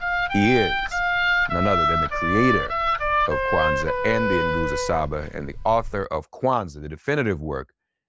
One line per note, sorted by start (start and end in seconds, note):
0.00 0.29 F5
0.29 0.88 G5
0.90 1.49 F5
1.49 2.08 E5
2.10 2.69 D5
2.69 2.98 E5
2.99 3.29 D5
3.29 3.86 C5
3.86 5.05 B4